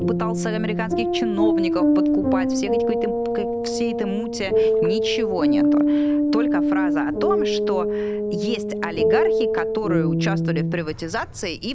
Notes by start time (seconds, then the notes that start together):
0.00 F3
0.90 F4
1.35 E4
1.78 D4
2.23 C4
2.65 A#3
4.49 A3
5.38 D4
7.14 G#3
8.97 A3
9.83 E3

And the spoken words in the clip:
пытался американских чиновников подкупать, всех этих, всей этой мути, ничего нету только фраза о том, что есть олигархи, которые участвовали в приватизации и